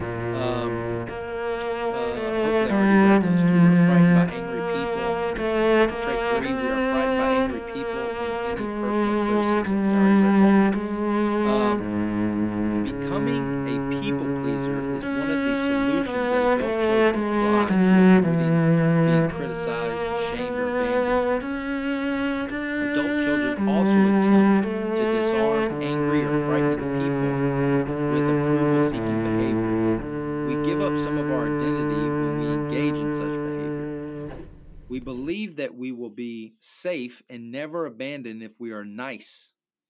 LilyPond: \new Staff \with { instrumentName = "cello" } { \time 4/4 \tempo 4 = 56 ais,4 ais4 a8 g8 f4 | ais4 a8 ais8 c'4 ais4 | gis4 g4 gis4 gis,4 | cis2 cis'4 b8 a8 |
gis8 fis8 e4 ais4 b4 | cis'4 d'4 g4 a4 | d4 cis4 d4 a,4 | d1 | }